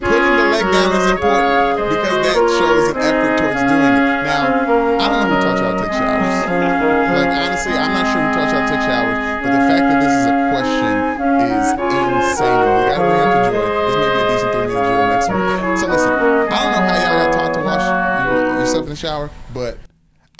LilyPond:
<<
  \new Staff \with { instrumentName = "flute" } { \time 4/4 \tempo 4 = 102 cis''4. dis''8 f''4 dis''4 | cis''4 dis''4 f''2~ | f''4 dis''2 f''4~ | f''4 dis''2. |
f''2 gis''4 f''8 fis''8 | gis''4 fis''4 f''4 dis''4~ | dis''4 f''4 cis''4 dis''4~ | dis''4 cis''2 b'4 | }
  \new Staff \with { instrumentName = "oboe" } { \time 4/4 gis'4 ais'8 c''8 cis''4 c''4 | ais'4 gis'2. | ais'2 gis'2~ | gis'1~ |
gis'1 | cis''8 c''8 ais'8 c''8 cis''4 c''4~ | c''4 cis''4 ais'8 gis'8 fis'4 | gis'2 fis'2 | }
  \new Staff \with { instrumentName = "clarinet" } { \time 4/4 f'4 fis'4 gis'4. fis'8 | f'4 dis'4 cis'2~ | cis'2 c'4 cis'4~ | cis'4 c'2. |
cis'2 dis'4 cis'8 dis'8 | f'4 fis'4 gis'2~ | gis'2 fis'8 e'8 dis'8 cis'8 | b2 ais4 dis'4 | }
  \new Staff \with { instrumentName = "bassoon" } { \time 4/4 cis'4 fis4 cis4 gis4 | ais4 c'4 cis'4. c'8 | ais8 gis8 fis4 gis8 fis8 f8 dis8 | f8 cis8 gis2. |
cis'2 c'4 cis'4 | cis4 dis4 f8 fis8 gis4~ | gis4 cis4 fis4 b8 ais8 | gis8 fis8 e4 fis4 b,4 | }
>>